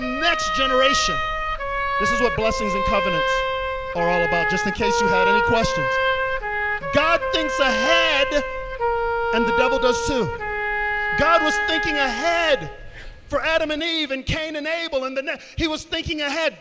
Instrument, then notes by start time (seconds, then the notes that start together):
oboe
0.00 D#5
1.58 C#5
2.39 C5
3.96 G#4
4.80 A#4
5.60 C5
6.41 G#4
6.81 C#5
7.20 C5
8.79 A#4
10.39 G#4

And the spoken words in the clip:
next generation. This is what blessings and covenants are all about, just in case you had any questions. God thinks ahead, and the devil does too. God was thinking ahead for Adam and Eve and Cain and Abel and the ne- he was thinking ahead.